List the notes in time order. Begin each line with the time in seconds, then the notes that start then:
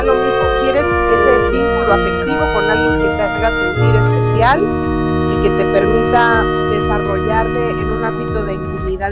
0.00 A3 F#4 C5 D#5
0.75 A#3 F4 A#4 D5
1.16 G#3
1.49 F#3 A#3 D#5
1.88 F3
2.24 D#3 D#4 F#5
2.98 A#3 F5
3.72 A#2 D4 G#4
4.11 D#5
4.47 D#3 A#3 F#4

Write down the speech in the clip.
lo mismo. Quieres ese vínculo afectivo con alguien que te haga sentir especial, y que te permita desarrollarte en un ámbito de intimidad